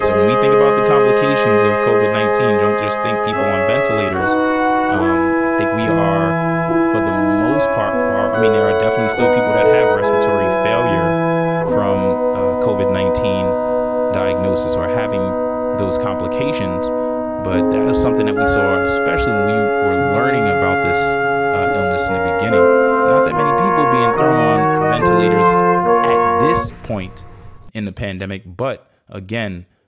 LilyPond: <<
  \new Staff \with { instrumentName = "trumpet" } { \time 4/4 \tempo 4 = 72 dis''1 | e''4 fis''4 gis''2~ | gis''2 fis''2 | gis''2 fis''2~ |
fis''1~ | fis''2 f''2~ | f''1 | cis''4 dis''8 cis''16 dis''16 c''4 cis''4 | }
  \new Staff \with { instrumentName = "horn" } { \time 4/4 c''1 | cis''4 b'2.~ | b'4 cis''2 b'4~ | b'1~ |
b'1~ | b'4 gis'2.~ | gis'2~ gis'8 ais'8 c''4 | ais'2 a'4 ais'4 | }
  \new Staff \with { instrumentName = "trombone" } { \time 4/4 gis'1~ | gis'4 fis'4 e'2~ | e'2. dis'4 | e'2 dis'2~ |
dis'1~ | dis'2 cis'2~ | cis'2. c'4 | f'4 fis'4 f'2 | }
  \new Staff \with { instrumentName = "tuba" } { \time 4/4 gis1 | cis'4 dis'4 e'4 e4 | e'8 dis'8 cis'8 b8 a4 b8 a8 | gis8 fis8 e4 b2~ |
b1~ | b4 c'4 cis'2 | cis2 cis'4 a4 | ais4 dis4 f4 ais4 | }
>>